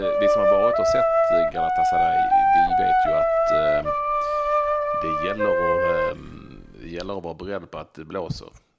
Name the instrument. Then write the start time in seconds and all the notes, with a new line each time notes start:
flute
0.00 D5
0.72 E5
1.53 F#5
2.29 G5
2.68 F#5
3.05 E5
3.84 D5
5.37 C5